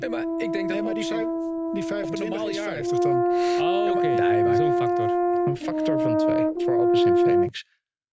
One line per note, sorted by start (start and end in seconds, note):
0.00 2.78 E4
2.78 5.59 F4
5.60 6.54 D#4
6.55 7.49 F4